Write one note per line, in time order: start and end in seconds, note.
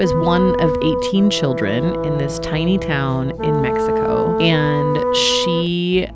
0.00 1.12 B3
1.12 3.37 E3
3.37 4.49 A3
4.49 5.62 B3